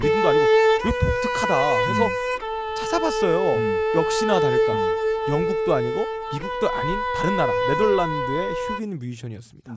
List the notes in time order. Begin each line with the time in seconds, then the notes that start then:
0.01 A4
0.79 B4
2.40 A4
6.42 B4